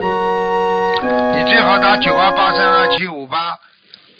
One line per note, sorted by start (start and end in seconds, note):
0.00 1.00 F#3
0.00 2.01 F#4
0.00 1.01 A#4
0.00 1.01 A#5
1.01 2.01 B3
1.01 2.01 D#5
1.01 2.98 G#5
2.01 2.98 C#4
2.01 2.98 F4
2.01 2.50 C#5
2.50 2.98 B4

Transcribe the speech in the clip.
你最好打九二八三二七五八，